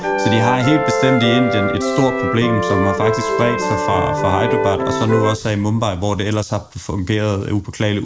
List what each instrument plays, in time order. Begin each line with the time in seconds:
0.00 tuba G3, trombone D4, horn B4, trumpet G5
0.59 tuba A3, trombone A4, horn C5, trumpet F5
1.20 tuba B3, trombone G4, horn D5
1.77 tuba C4, horn C5, trumpet E5
2.08 horn B4
2.40 tuba F3, trombone F4, horn A4, trumpet D5
2.66 tuba G3
3.00 tuba A3, trombone E4, trumpet C5
3.27 tuba G3
3.57 tuba F#3, trombone D4
3.91 tuba D3
4.14 horn G4, trumpet B4
4.20 tuba G3
4.46 tuba A3
4.76 tuba C4, trombone E4, trumpet A4
5.07 tuba A3, trombone C4, trumpet B4
5.22 trumpet C5